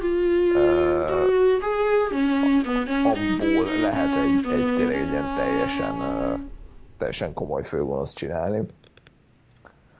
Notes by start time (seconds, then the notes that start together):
0.00 F4
1.09 F#4
1.61 G#4
2.11 C#4
2.65 B3
2.86 C#4
3.15 D#4
3.41 E4
3.65 D#4
3.91 C#4
4.44 B3
4.91 C#4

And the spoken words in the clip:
uh, abból lehet egy, egy tényleg egy ilyen teljesen, teljesen komoly főgonoszt csinálni.